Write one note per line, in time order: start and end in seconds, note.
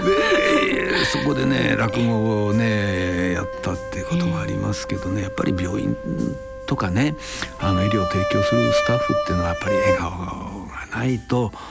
0.00 0.69 D5
0.69 7.59 C5
7.60 9.65 D5
9.65 9.99 C5